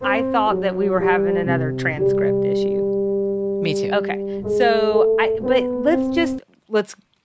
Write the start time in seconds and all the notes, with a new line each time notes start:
0.01 C4
0.49 F#3
0.99 G3
1.45 C3
1.97 G3
4.43 G#3
4.91 A3
5.43 B3
5.90 C4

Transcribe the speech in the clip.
I thought that we were having another transcript issue. Me too. Okay. So I but let's just let's